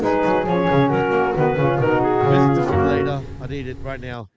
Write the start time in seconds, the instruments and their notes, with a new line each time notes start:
0.00 double bass G#3, saxophone D#4, flute G#4, clarinet B4
0.24 double bass F#3
0.46 double bass F3, saxophone C#4, clarinet C#5
0.70 double bass C#3
0.88 double bass F#3, flute F#4, clarinet A#4
1.10 double bass A#3
1.34 double bass D#3, saxophone B3, clarinet B4
1.56 double bass C#3, saxophone C#4, flute F4
1.78 double bass B2, saxophone D#4, flute F#4, clarinet A#4
2.01 clarinet G#4
2.22 double bass C#3, saxophone C#4
2.48 flute F4
2.56 saxophone B3
2.67 double bass F#2, saxophone A#3, flute C#4, clarinet F#4